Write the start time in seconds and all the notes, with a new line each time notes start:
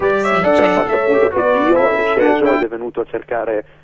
0.00 G3 G4 B4 D5
0.22 C#5 E5
0.43 D4 A4 D5 F#5
0.87 A3 C#5 E5
1.12 G4
1.31 B3 F#4 B4 D5
1.75 C#4 E4 A4 E5
2.19 D4 F#5
2.43 E4 G5